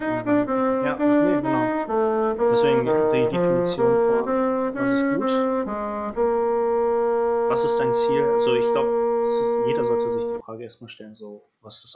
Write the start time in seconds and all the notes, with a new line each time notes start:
0.00 D#4
0.25 D4
0.46 C4
0.98 D4
1.42 D#4
1.87 A3
2.37 A#3
2.84 D#3
3.31 F3
3.76 A#3
4.25 C4
4.74 C#4
5.19 C4
5.65 G#3
6.15 A#3